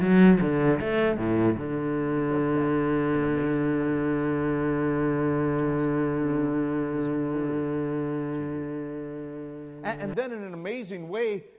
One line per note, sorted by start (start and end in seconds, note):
0.00 0.39 F#3
0.40 0.79 D3
0.79 1.17 A3
1.17 1.56 A2
1.57 10.14 D3